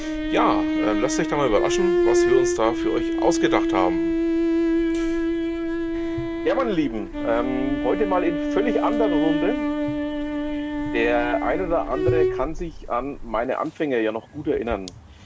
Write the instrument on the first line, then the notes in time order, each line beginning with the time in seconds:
viola
0.00 D#4
1.55 F4
2.61 E4
7.11 D4
11.92 F#4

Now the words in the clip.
ja, ähm, lasst euch da mal überraschen, was wir uns da für euch ausgedacht haben. Ja, meine Lieben, ähm, heute mal in völlig anderer Runde. Der ein oder andere kann sich an meine Anfänge ja noch gut erinnern.